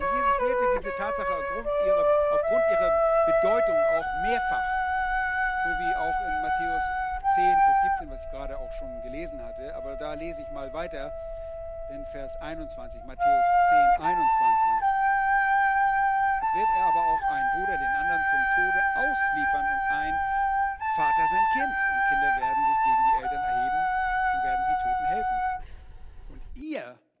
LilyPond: \new Staff \with { instrumentName = "flute" } { \time 4/4 \tempo 4 = 75 cis''8 b'8 cis''4 d''4 e''4~ | e''4 fis''2.~ | fis''4 g''4 e''2~ | e''1~ |
e''8 f''4 a''4 g''4.~ | g''8 a''4 g''2~ g''8~ | g''2 a''4 g''4 | a''4 fis''2. | }